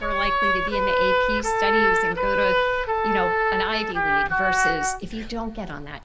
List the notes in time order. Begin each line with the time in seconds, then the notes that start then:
0.00 C#5
0.71 B4
1.43 A4
2.15 B4
2.87 A4
3.94 G4
4.29 F#4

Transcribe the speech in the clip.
more likely to be in the AP studies and go to you know, an Ivy League versus if you don't get on that